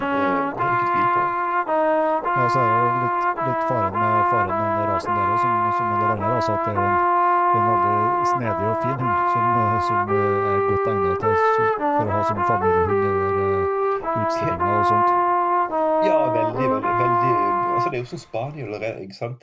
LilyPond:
\new Staff \with { instrumentName = "trombone" } { \time 4/4 \tempo 4 = 107 cis'4 f'2 dis'4 | f'2 e'4 f'4 | e'4 f'2 e'4 | f'2. e'4 |
f'2 g'2 | a'4 d'8 e'8 f'8 a'8 g'4~ | g'4 e'4 f'2 | dis'4. c'8 f'2 | }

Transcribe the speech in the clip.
Det, det er det ikke tvil på. Ja, så er det jo litt, litt faren, med, faren med den rasen der òg, som, som en del andre raser, at det er jo en, er en veldig snedig og fin hund som, som er godt egnet til for å ha som familiehund eller uh, utstillinger og sånt. Ja, veldig. veldig, veldig altså Det er jo som spaniel. ikke sant?